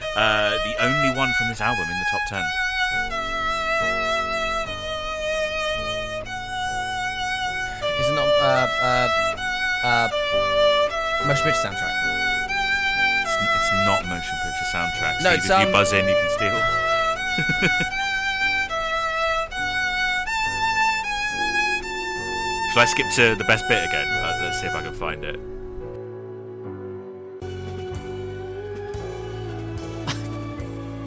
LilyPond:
\new Staff \with { instrumentName = "violin" } { \time 4/4 \tempo 4 = 77 dis''4 e''8 fis''8 gis''4 fis''4 | e''2 dis''2 | fis''2 d''4 e''4 | fis''4 d''4 e''4 fis''4 |
g''4 e''4 fis''2 | d''4 e''4 fis''4 g''4 | e''4 fis''4 a''4 gis''4 | a''2 fis''2 | }